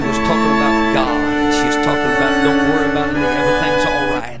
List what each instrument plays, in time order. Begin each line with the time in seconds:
0.00 double bass A3, cello E4, oboe C#5, violin A5
1.04 double bass D4, cello D4, oboe A4, violin F#5
2.09 double bass C#4
3.14 double bass B3, oboe B4, violin G#5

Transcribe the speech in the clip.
was talking about God and she was talking about, don't worry about me, everything's all right.